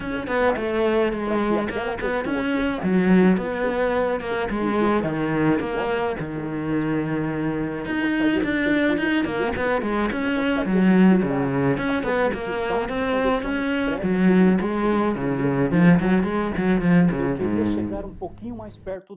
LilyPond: \new Staff \with { instrumentName = "cello" } { \time 4/4 \tempo 4 = 107 cis'8 b8 a4 gis4 ais8 b8 | cis'4 fis4 b4. ais8 | gis4 dis4 ais4 dis4~ | dis2 dis'4 d'4 |
dis'8 ais8 b8 gis8 cis'4 fis4 | cis4 cis'8 b8 ais4 c'4 | cis'4 fis4 gis4 cis4 | f8 fis8 gis8 fis8 f8 cis8 gis,4 | }